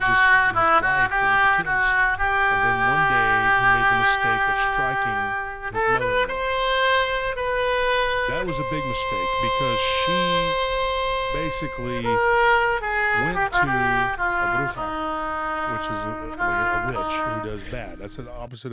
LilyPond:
\new Staff \with { instrumentName = "oboe" } { \time 4/4 \tempo 4 = 110 fis'4 e'8 fis'8 g'4 fis'4 | g'1~ | g'2~ g'8 a'8 b'8 c''8~ | c''4. b'2 c''8~ |
c''1~ | c''2 ais'4. gis'8~ | gis'8 g'16 f'16 g'4 f'4 dis'4~ | dis'2 f'4 dis'4 | }